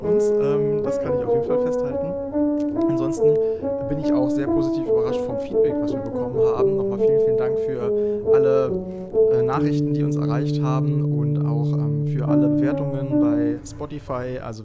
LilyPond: \new Staff \with { instrumentName = "tuba" } { \time 4/4 \tempo 4 = 142 gis2 cis'8 b8 ais8 b8~ | b8 cis'4 d'4 e'4 a8~ | a8 cis'4 d'4 e'4 a8 | b8 cis'8 a8 d'8 cis'8 b8 a8 g8~ |
g8 a2 gis4 a8~ | a8 fis4 a4 d4.~ | d1~ | d4 d'4 cis'4 d'4 | }